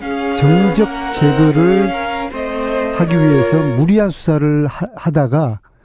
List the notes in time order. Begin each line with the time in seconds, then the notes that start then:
0.00 C#4 G#4 F5
0.42 B3
0.77 A#3 A#4 F#5
1.14 C4 D#4
1.52 C#4 G#4 F5
1.92 A#4
2.30 A3 C4 C5 D#5
3.06 A#3 F4 A#4 C#5